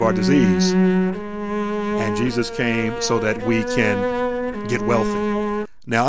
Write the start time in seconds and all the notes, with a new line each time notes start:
0.00 F#3
1.13 G#3
2.27 A#3
3.40 B3
4.53 G#3